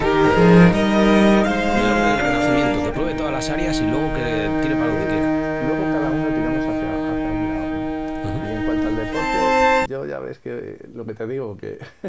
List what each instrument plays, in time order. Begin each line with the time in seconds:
0.00 cello D#3, viola D#4, violin G4 A#4
0.34 cello F3, violin G#4
0.72 cello G3, violin A#4 D#5
1.44 cello G#3, violin C5 F5
2.19 cello A#3, viola D4, violin A#4
2.90 cello D#3, viola D#4, violin G5
8.45 cello D#4
9.11 cello C4, violin C5 A5